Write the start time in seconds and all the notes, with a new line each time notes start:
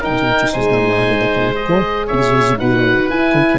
0.00 D#4 A#4 G5
0.52 G#3 C5 G#5
1.55 G#4 D#5
2.06 C#4 C#5 E5
2.56 D#4 F#4 B4 F#5
3.09 E4 G#5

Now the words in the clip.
as notícias da Marvel da Comic Con. Eles exibiram como que